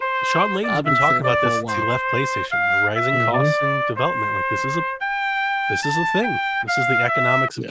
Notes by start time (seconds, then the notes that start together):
0.00 C5
0.62 D5
0.84 E5
1.23 D5
1.68 C5
2.50 F5
2.94 E5
3.33 D5
3.95 C5
5.00 G5
5.82 A5
6.23 G5
6.67 F5
7.08 E5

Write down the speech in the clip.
Shawn Layden's I've been, been talking about this since he left PlayStation. The rising Mhm. costs in development, like this is a this is a thing. This is the economics of Yeah.